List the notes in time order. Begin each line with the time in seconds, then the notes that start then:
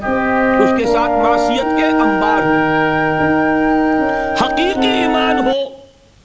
0.00 C4 G4 D#5
0.80 A#3 D4 A#4 F5
1.60 D#4 G5
2.40 D#3
3.19 D#4
3.98 C#4
4.75 C4 A4 F#5